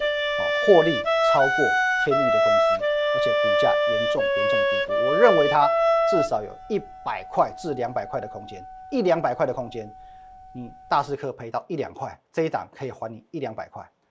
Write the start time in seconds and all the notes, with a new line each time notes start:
0.00 D5
1.04 E5
1.38 F#5
2.09 E5
2.80 D5
4.17 C#5
4.87 D5
5.58 E5
6.28 F#5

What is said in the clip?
哦，获利超过天域的公司，而且股价严重严重低估。我认为它至少有一百块至两百块的空间，一两百块的空间，你大师科赔到一两块，这一档可以还你一两百块。